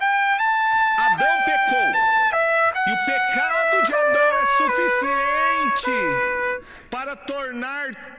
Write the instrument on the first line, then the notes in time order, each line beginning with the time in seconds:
trumpet
0.00 G5
0.38 A5
1.17 G5
1.93 A5
2.32 E5
2.74 F#5
3.49 E5
3.92 D5
4.31 C#5
4.68 B4
5.02 C#5
5.83 B4